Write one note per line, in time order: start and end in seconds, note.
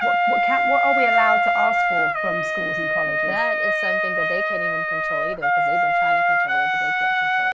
0.00 2.14 F5
2.14 5.36 D#5
5.42 6.48 F5
6.48 7.52 F#5